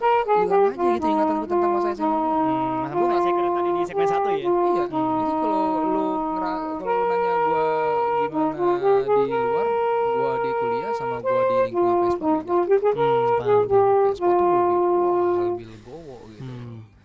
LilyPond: \new Staff \with { instrumentName = "saxophone" } { \time 4/4 \tempo 4 = 123 ais'8 gis'8 g'8 f'8 dis'4 f'4 | dis'2 f'2 | g'4 f'4 dis'2~ | dis'2 ais'2~ |
ais'4 dis'8 f'8 g'8 gis'8 ais'4~ | ais'2. c''4 | f'4 dis'8 f'8 g'16 gis'16 ais'4 gis'8 | g'4 f'2. | }